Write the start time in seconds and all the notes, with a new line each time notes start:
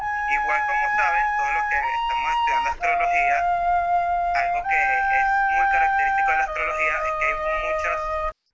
0.00 G#5
1.81 A#5
2.79 F5
4.62 G5
6.46 D#5